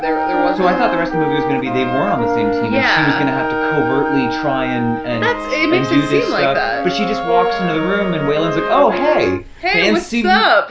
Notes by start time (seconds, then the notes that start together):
0.00 D#4 A#4 G5
0.31 D4
0.54 C4 C5 G#5
1.08 A#3 G4 G5
1.64 G#3 C5 F5
2.15 A#3 D4 A#4
2.69 D#3 D#4 G5
5.07 G#3 C5 D#5
5.65 G#4
6.71 C#4 C#5 F5
6.97 C4
7.24 A#3 A#4
7.51 G#3
7.75 F#3 D#5
8.32 G#3 G#4 C5
8.71 F#4
8.85 C#3 F4 G#4 C#5